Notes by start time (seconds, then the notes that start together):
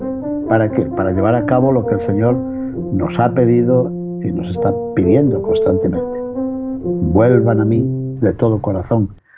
0.00 C4
0.22 D4
0.46 E4
0.69 C4
0.91 F4
1.15 E4
1.37 D4
1.61 C4
1.82 A#3
2.27 C4
2.75 F3
4.55 A#3
5.01 A3
5.25 G3
5.44 A3
5.94 B3
6.34 C4
6.83 F3
7.27 G3
7.73 C3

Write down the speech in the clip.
¿Para qué? Para llevar a cabo lo que el Señor nos ha pedido y nos está pidiendo constantemente. Vuelvan a mí de todo corazón,